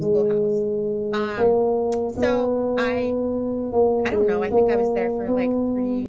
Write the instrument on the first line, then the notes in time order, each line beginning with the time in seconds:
tuba
0.00 G#3
1.37 A#3
2.16 B3
3.72 A#3
4.10 G#3
4.51 A#3
5.27 B3